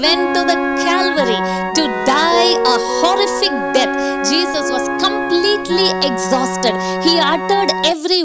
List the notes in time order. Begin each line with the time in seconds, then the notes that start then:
0.00 C#4 F4 C#5 G#5
1.16 F#3 F#4 A#5
1.71 G#3 B4
2.28 A#3 C#5
2.85 B3
3.43 C#4 G#5
4.53 C#3 F4
5.67 F#3 F#4 A#5